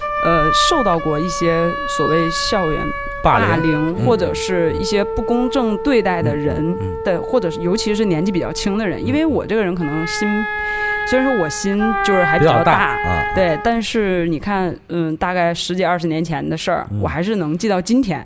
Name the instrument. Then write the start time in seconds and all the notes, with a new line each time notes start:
oboe
0.00 D5
0.97 C#5
3.44 B4
3.92 A4
9.80 G#4
11.78 G4
12.75 G#4